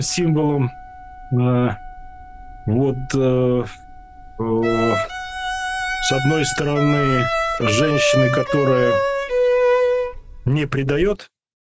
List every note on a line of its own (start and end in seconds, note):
0.00 4.62 F#5
4.62 5.05 E5
5.09 6.75 F#5
6.75 7.59 E5
7.61 8.45 D5
8.46 9.28 C#5
9.28 10.13 B4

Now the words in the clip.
символом э, вот э, э, с одной стороны женщины, которая не предает